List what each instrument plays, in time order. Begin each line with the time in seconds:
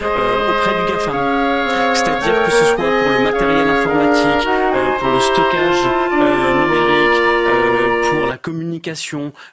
0.00 bassoon G#3, clarinet G#4, oboe C5, flute D#5
1.11 bassoon C#4, oboe C#5, flute F5
1.64 bassoon C4
2.20 bassoon A3, clarinet A#4, flute G5
2.50 bassoon A#3
2.76 bassoon C4, clarinet G#4, oboe D#5, flute G#5
3.32 bassoon C#4, oboe C#5, flute F5
3.88 bassoon D4, oboe A#4
4.42 bassoon D#4, clarinet F#4, flute F#5
4.71 oboe C5, flute G#5
5.00 bassoon E4, clarinet G4, flute A#5
5.54 clarinet F4, bassoon F4, flute A5
5.81 bassoon E4
6.10 bassoon D4, oboe D5
6.40 bassoon C4
6.67 bassoon A#3, flute A#5